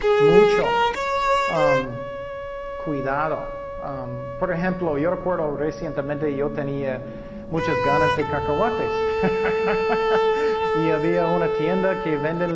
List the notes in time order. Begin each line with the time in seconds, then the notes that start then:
0.01 G#4
0.62 A#4
0.94 C#5
1.55 C5
1.85 C#5
7.57 B4
8.20 A4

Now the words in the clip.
mucho. Um, cuidado. Um, por ejemplo, yo recuerdo recientemente yo tenía muchas ganas de cacahuates. y había una tienda que venden